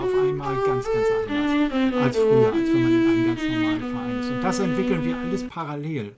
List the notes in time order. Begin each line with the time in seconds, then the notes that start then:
0.00 F#4
0.44 G4
0.84 A4
1.28 D4
1.70 C4
1.90 B3
2.14 A3
2.52 E4
3.36 D#4
3.80 B3